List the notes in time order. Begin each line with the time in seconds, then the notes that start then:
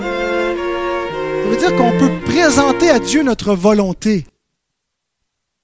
0.00 A3 F4 C5 F5
0.54 A#3 A#4 C#5
1.09 D#3 F#4 C5
1.61 F3 F4 A4
1.93 D#4
2.18 A#2 C#4 F4 A#4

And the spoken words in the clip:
Ça veut dire qu'on peut présenter à Dieu notre volonté,